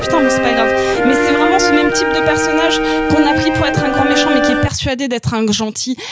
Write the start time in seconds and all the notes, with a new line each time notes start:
0.00 C4 G4 C5 D#5
0.93 D4 F4 A#4 F5
1.86 D#4 G5
3.29 C5
3.76 B3 D4 D5